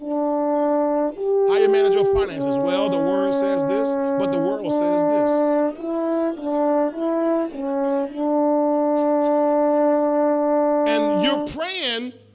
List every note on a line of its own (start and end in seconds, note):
0.00 1.15 D4
1.16 2.29 G4
2.29 4.59 C#4
4.59 5.74 D4
5.78 6.36 E4
6.36 6.92 D4
6.92 7.49 E4
7.51 8.08 C#4
8.08 11.53 D4